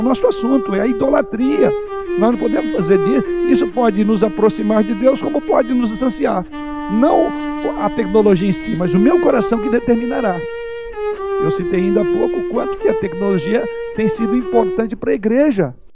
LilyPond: \new Staff \with { instrumentName = "viola" } { \time 4/4 \tempo 4 = 129 g'2. gis'4 | g'8 f'8 dis'4 g'4 f'4 | dis'1~ | dis'2 d'2~ |
d'2 dis'4 f'4 | g'8 gis'8 ais'2~ ais'8 gis'8 | g'4 f'2 g'8 a'8 | ais'2 a'8 g'8 fis'4 | }